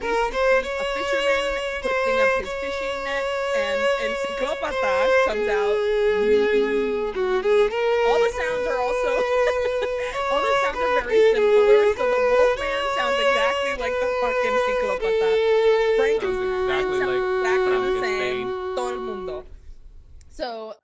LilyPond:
\new Staff \with { instrumentName = "violin" } { \time 4/4 \tempo 4 = 99 ais'8 c''8 cis''2 c''4 | cis''2.~ cis''8. c''16~ | c''8. gis'2. fis'16~ | fis'16 gis'8 ais'4 b'2~ b'16~ |
b'8. cis''4 b'8 a'8 gis'4 b'16~ | b'8. cis''2 b'4~ b'16~ | b'8. a'2 fis'4~ fis'16~ | fis'1 | }